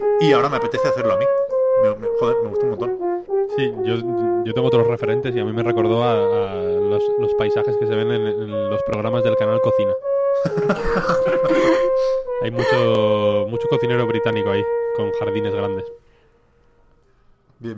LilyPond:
\new Staff \with { instrumentName = "horn" } { \time 4/4 \tempo 4 = 120 gis'4 ais'8 c''8 cis''4 c''4 | ais'4 gis'8 fis'8 f'8 g'8 gis'8 fis'8 | f'4 ais'4 gis'8 fis'8 f'4 | ais'4 gis'2.~ |
gis'4 cis''4 c''2 | cis''4 gis'8 ais'8 c''2~ | c''8 b'8 c''2 ais'4~ | ais'1 | }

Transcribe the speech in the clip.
y ahora me apetece hacerlo a mí. Me, me, joder, me gustó un montón. Sí, yo, yo tengo otros referentes y a mí me recordó a, a los, los, paisajes que se ven en, en, los programas del canal Cocina. Hay mucho, mucho cocinero británico ahí, con jardines grandes. Bien,